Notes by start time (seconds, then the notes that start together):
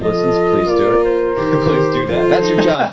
0.00 F3 F4 A4 D#5
0.65 A#3 A#4 D5
1.04 C5
1.36 D#3 G4
2.06 F3 F4 A4
2.41 D#4